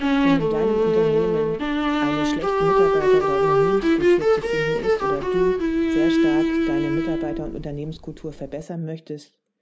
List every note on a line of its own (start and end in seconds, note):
0.00 0.39 C#4
0.39 1.59 A3
1.59 2.39 D4
2.42 3.01 G4
3.01 3.20 F#4
3.20 3.80 G4
3.82 4.00 E4
4.00 4.20 F4
4.21 4.41 A4
4.42 4.82 A#4
4.83 4.99 A4
4.99 5.19 G4
5.21 5.59 F#4
5.59 7.59 E4